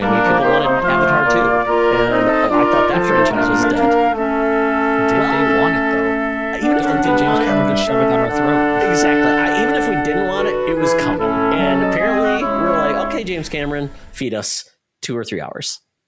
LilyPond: <<
  \new Staff \with { instrumentName = "flute" } { \time 4/4 \tempo 4 = 145 ais'4 c''2 d''4~ | d''4 dis''4 d''4 c''4 | ais'4 f''4 e''2~ | e''1 |
fis''2 e''2 | fis''1~ | fis''4 b'2 a'4 | e''8 dis''4. cis''2 | }
  \new Staff \with { instrumentName = "oboe" } { \time 4/4 d'4 g'8 dis'8 f'2 | ais'4. a'8 ais'4 a'4 | f'4 ais'4 a'2~ | a'1~ |
a'4 b'2 a'4~ | a'1~ | a'2 gis'4 e'4 | a'4 gis'8 fis'8 e'2 | }
  \new Staff \with { instrumentName = "clarinet" } { \time 4/4 ais2 a4 ais4 | f'4 dis'4 f'4. dis'8 | d'2 cis'2~ | cis'1 |
d'2. cis'4 | d'1~ | d'4 fis'4 e'8 d'8 cis'4~ | cis'4 c'4 gis2 | }
  \new Staff \with { instrumentName = "bassoon" } { \time 4/4 g8 f8 dis8 c8 f4 ais,4 | ais4 c'4 d'8 dis'8 f4 | ais,4 ais4 a2~ | a1 |
d'8 cis'8 b8 a8 g4 a4 | d1~ | d2 e4 a,4 | fis4 gis4 cis2 | }
>>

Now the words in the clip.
I mean, people wanted Avatar too. And oh, I thought that People franchise was Avatar dead. Did Well, they want it though? Even if Or they did didn't James want it, Cameron just shove it down our throat? Exactly. I, even if we didn't want it, it was coming. And apparently, we are like, okay, James Cameron, feed us two or three hours